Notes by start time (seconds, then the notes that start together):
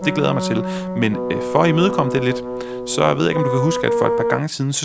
0.00 F#3
1.09 B2
3.29 B3
3.84 A#3